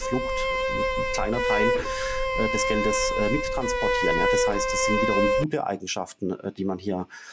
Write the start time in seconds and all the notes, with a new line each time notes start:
0.00 C5
1.33 B4
1.84 C5
3.62 B4
4.53 C5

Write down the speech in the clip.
Flucht äh, ein kleiner Teil äh, des Geldes äh, mittransportieren. Ja, das heißt, das sind wiederum gute Eigenschaften, äh, die man hier